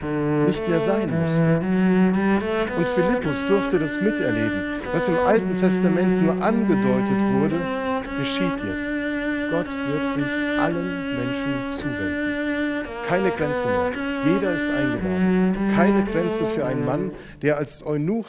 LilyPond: \new Staff \with { instrumentName = "cello" } { \time 4/4 \tempo 4 = 112 d4 a4 e4 fis4 | g8 a8 b4 cis'4 d'4~ | d'4 b4 fis2 | g2 c'4 cis'4 |
d'2 cis'4 d'4 | cis'2 d'2 | ais4 b4 cis'4 d'4 | fis4 g4 a4 d4 | }